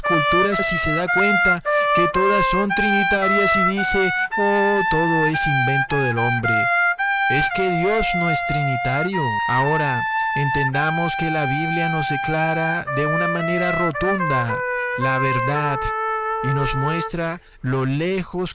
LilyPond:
\new Staff \with { instrumentName = "trumpet" } { \time 4/4 \tempo 4 = 112 d''4 e''4 f''4 d''4 | c''4 g''4 e''4 fis''4 | a''2 g''4 gis''8 g''8 | f''4 g''4 f''2~ |
f''4 ais''4 a''2 | g''1 | d''4 e''4 d''8 c''8 b'4 | c''4 a'2. | }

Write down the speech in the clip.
culturas y se da cuenta que todas son trinitarias y dice, oh, todo es invento del hombre. Es que Dios no es trinitario. Ahora, entendamos que la Biblia nos declara de una manera rotunda la verdad y nos muestra lo lejos